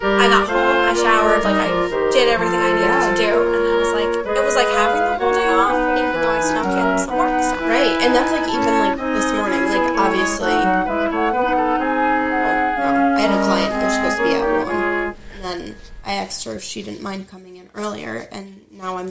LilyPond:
<<
  \new Staff \with { instrumentName = "flute" } { \time 4/4 \tempo 4 = 127 d''4 f''4 d''4 dis''8 d''8 | c''2. cis''4~ | cis''4 dis''4 f''4 fis''4~ | fis''4 gis''4 fis''8 e''8 fis''4 |
gis''2 a''4 gis''4~ | gis''2 fis''4 e''8 fis''8~ | fis''4 gis''4 fis''4 f''4 | dis''2 cis''2 | }
  \new Staff \with { instrumentName = "oboe" } { \time 4/4 ais'4 c''4 ais'2~ | ais'4 a'2 ais'4~ | ais'4 b'2 cis''4 | b'2 ais'4 b'4~ |
b'2 cis''4 dis''4 | gis'4 cis''4 fis'4 b'8 cis''8 | b'8 a'8 gis'2. | ais'4 gis'4. g'8 gis'4 | }
  \new Staff \with { instrumentName = "clarinet" } { \time 4/4 g'4 f'2 dis'8 f'8 | g'4 f'2.~ | f'4 gis'2 fis'8 e'8 | dis'4 e'8 dis'8 cis'4 dis'4 |
e'2. dis'4 | e'2 dis'4 e'4 | b16 dis'2~ dis'8. cis'4~ | cis'4 c'4 cis'8 dis'8 f'4 | }
  \new Staff \with { instrumentName = "bassoon" } { \time 4/4 g4 a4 ais8 a8 g8 f8 | dis4 f2 ais4~ | ais4 gis2 ais4 | b4 e4 fis4 b4 |
e'4 dis'4 cis'4 c'4 | cis'8 b8 a8 gis8 a8 fis8 gis8 a8 | b4 c'2 cis'4 | g4 gis4 ais4 gis4 | }
>>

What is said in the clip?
I got home, I showered, like I did everything I needed Yeah. to do, and I was like, it was like having the whole day off, even though I snuck in some work stuff. Right, and that's like even like this morning. Like obviously, well, no, I had a client that was supposed to be at one, and then I asked her if she didn't mind coming in earlier, and now I'm